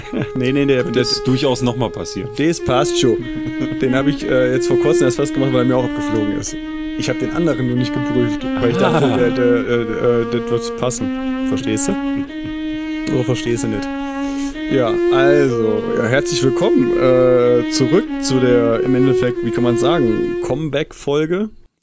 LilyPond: \new Staff \with { instrumentName = "viola" } { \time 4/4 \tempo 4 = 93 gis'1 | f'4 dis'4 cis'8 dis'8 f'4 | dis'4 d'4 dis'2 | d'4 c'8 ais8 c'4 ais4~ |
ais4 c'4 cis'4 dis'4~ | dis'4 cis'4. dis'8 f'4 | ais4 f'2 dis'4 | cis'4 fis'4 f'2 | }